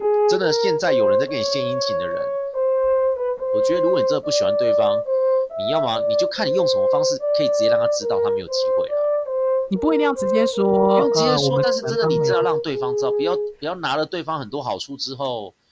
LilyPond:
\new Staff \with { instrumentName = "horn" } { \time 4/4 \tempo 4 = 142 gis'4 ais'4 c''4 cis''4~ | cis''2 c''4. b'8 | c''2 d''2 | c''4 e''4 d''4 c''4~ |
c''4 d''2 ais'4 | c''4 d''4 c''4 ais'4 | c''4 ais'2 c''4 | ais'2 gis'2 | }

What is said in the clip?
真的现在有人在给你献殷勤的人，我觉得如果你真的不喜欢对方。你要么你就看你用什么方式可以直接让他知道他没有机会啦。你不一定要直接说，不用直接说，但是真的你真要让对方知道，不要不要拿了对方很多好处之后，